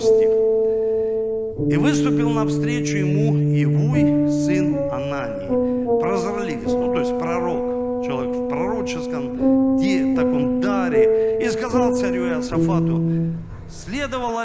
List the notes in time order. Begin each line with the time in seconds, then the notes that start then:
0.00 A3
1.58 D3
3.92 D4
4.70 C#4
5.48 B3
5.85 A#3
6.65 B3
9.39 C4
10.14 B3
10.91 A3
11.72 B3
12.52 E3